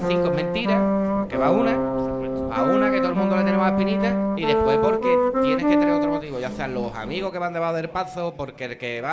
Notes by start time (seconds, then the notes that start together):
0.00 F3
0.63 G3
1.30 C3
2.53 C4
3.14 G3
4.41 A3
5.00 B3
5.32 C4
5.60 D4